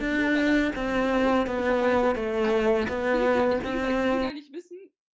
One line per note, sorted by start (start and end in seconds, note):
0.00 0.71 D4
0.75 1.46 C4
1.46 2.15 B3
2.15 2.87 A3
2.88 3.59 B3
3.64 4.30 C4